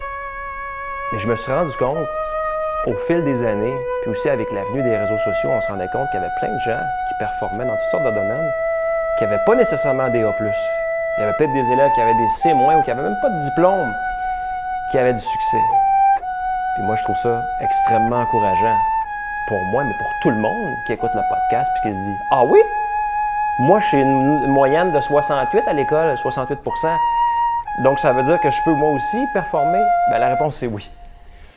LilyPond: \new Staff \with { instrumentName = "flute" } { \time 4/4 \tempo 4 = 63 cis''2 dis''4 b'4~ | b'4 e''4 fis''2 | e''1 | a''4 g''8 fis''2~ fis''8 |
a''8 g''8 fis''4. g''8 a''4 | gis''2 fis''4 gis''4~ | gis''1 | ais''4 gis''2 f''4 | }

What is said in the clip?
Mais je me suis rendu compte, au fil des années, puis aussi avec l'avenue des réseaux sociaux, on se rendait compte qu'il y avait plein de gens qui performaient dans toutes sortes de domaines, qui n'avaient pas nécessairement des A. Il y avait peut-être des élèves qui avaient des C- ou qui n'avaient même pas de diplôme, qui avaient du succès. Puis moi, je trouve ça extrêmement encourageant pour moi, mais pour tout le monde qui écoute le podcast, puis qui se dit Ah oui, moi, j'ai une moyenne de 68 à l'école, 68% donc, ça veut dire que je peux moi aussi performer? Bien, la réponse est oui.